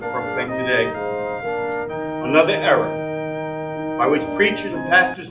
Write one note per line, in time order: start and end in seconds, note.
0.00 0.46 A#3
0.00 0.47 D4
0.00 0.23 A#4
0.00 0.47 F5
0.23 0.46 G#4
0.46 0.70 C4
0.46 1.43 D#4
0.46 0.95 G4
0.46 0.94 D#5
0.71 0.93 A#3
0.93 1.40 G#3
0.93 1.41 C5
0.93 1.87 F5
1.41 1.89 A#3
1.41 1.88 D4
1.41 4.69 A#4
1.88 3.75 D#3
1.88 5.14 D#4
1.88 4.70 G5
3.75 4.21 D#4
4.24 4.71 D4
4.70 5.14 C4
4.70 5.14 C5
4.70 5.14 G#5